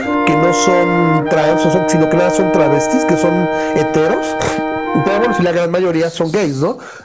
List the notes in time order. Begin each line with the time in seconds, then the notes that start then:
0.00 D4 F4 A#4 F5
1.23 D#4 G5
4.85 F4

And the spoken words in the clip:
que no son trans, sino que nada son travestis, que son heteros. Pero bueno, si la gran mayoría son gays, ¿no?